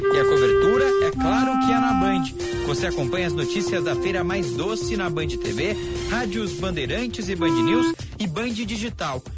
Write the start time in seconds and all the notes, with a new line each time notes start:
0.00 G4
1.14 C4
2.27 F4
7.37 E4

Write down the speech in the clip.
E a cobertura, é claro que é na Band. Você acompanha as notícias da feira mais doce na Band TV, rádios Bandeirantes e Band News e Band Digital.